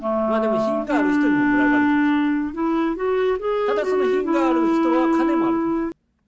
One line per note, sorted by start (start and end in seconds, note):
0.00 0.85 A3
0.87 2.54 D4
2.54 2.95 E4
2.95 3.38 F#4
3.39 3.81 G#4
3.81 4.23 F#4
4.23 5.92 E4